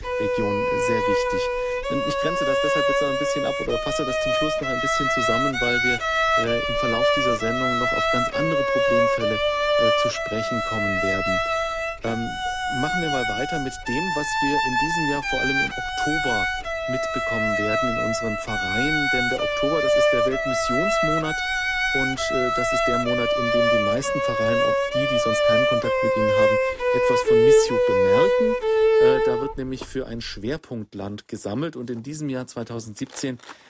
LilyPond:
\new Staff \with { instrumentName = "violin" } { \time 4/4 \tempo 4 = 65 b'2 cis''2 | dis''4 e''4 fis''8 e''8 d''4 | e''4 cis''4 d''4 e''4~ | e''4 fis''2 a''4~ |
a''8 g''8 fis''4 e''2 | fis''4 d''4 e''4 fis''4 | e''4 d''4 cis''4 d''4 | c''4 b'8 a'8 b'4 a'4 | }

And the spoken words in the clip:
Region sehr wichtig. Ähm, ich grenze das deshalb jetzt noch ein bisschen ab oder fasse das zum Schluss noch ein bisschen zusammen, weil wir äh, im Verlauf dieser Sendung noch auf ganz andere Problemfälle äh, zu sprechen kommen werden. Ähm, machen wir mal weiter mit dem, was wir in diesem Jahr vor allem im Oktober mitbekommen werden in unseren Pfarreien, denn der Oktober, das ist der Weltmissionsmonat und äh, das ist der Monat, in dem die meisten Pfarreien, auch die, die sonst keinen Kontakt mit ihnen haben, etwas von Missio bemerken. Äh, da wird nämlich für ein Schwerpunktland gesammelt und in diesem Jahr 2017